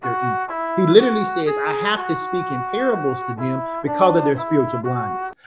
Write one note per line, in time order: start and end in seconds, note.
0.02 0.49 F#4
0.49 0.97 E4
0.98 1.46 F#4
1.46 1.94 G#4
1.96 3.38 F#4
3.38 3.86 E4
3.86 4.34 D4
4.36 4.84 E4
4.84 5.32 F#4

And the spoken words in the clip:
they're in he literally says, I have to speak in parables to them because of their spiritual blindness.